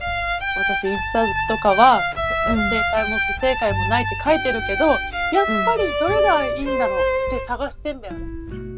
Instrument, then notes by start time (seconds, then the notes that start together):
violin
0.00 F5
0.40 G5
0.84 A5
1.69 G5
1.92 F5
2.15 E5
2.55 F5
2.96 G5
3.40 A5
4.26 G5
5.12 F5
5.33 E5
5.76 D5
6.64 C5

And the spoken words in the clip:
私インスタとかは、うん。正解も不正解もないって書いてるけどやっぱりどれがいいんだろうって探してんだよね。